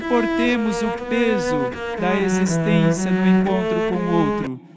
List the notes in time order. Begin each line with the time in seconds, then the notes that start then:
0.00 E4
0.48 A#3
0.98 B3
1.73 A#3
1.97 G#3
2.21 F#3
2.48 E3
2.96 F#3
3.47 A3
3.93 G#3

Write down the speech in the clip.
portemos o peso da existência no encontro com o outro,